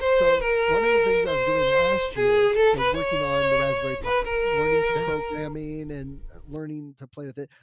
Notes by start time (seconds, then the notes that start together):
0.00 C5
0.40 A#4
1.25 C5
2.16 G#4
2.55 A4
2.77 B4
2.94 C#5
4.04 B4
4.24 A#4